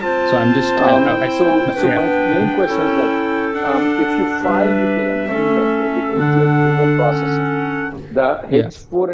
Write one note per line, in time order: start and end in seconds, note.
0.00 1.78 C4
0.00 0.88 F4
0.00 1.73 C5
0.00 0.89 A5
0.89 1.76 E4
0.89 3.54 G5
1.73 2.64 D4
1.73 2.62 B4
1.80 2.66 B3
2.65 3.53 C#4
2.65 3.52 E4
2.65 4.41 A4
3.52 5.29 D4
3.52 4.41 D4
3.52 4.42 F#5
4.43 5.28 G3
4.43 5.28 B4
4.43 6.19 E5
5.28 6.16 A3
5.28 6.16 C#4
5.28 7.93 A4
6.16 7.93 D3
6.16 7.04 D4
6.16 7.95 F#5
7.06 7.94 C#4